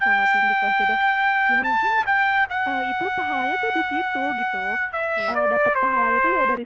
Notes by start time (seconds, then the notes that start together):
0.00 G5
1.63 A5
2.06 G5
2.50 F#5
4.92 E5
5.34 D5
5.74 C5